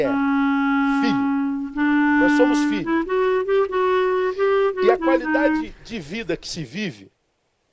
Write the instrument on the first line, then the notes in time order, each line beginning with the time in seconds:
clarinet
0.00 C#4
1.73 D4
2.82 E4
3.05 F#4
3.45 G4
3.68 F#4
4.35 G4
4.73 F#4
4.98 E4
5.20 D#4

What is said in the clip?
é filho. Nós somos filho. E a qualidade de vida que se vive